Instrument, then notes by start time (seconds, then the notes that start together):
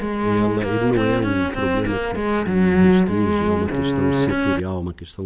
cello
0.00 G#3
0.63 A#3
0.96 C4
1.22 C#4
1.54 C4
1.86 A#3
2.15 G#3
2.46 F#3
3.07 G#3
3.70 C#3
4.30 C#4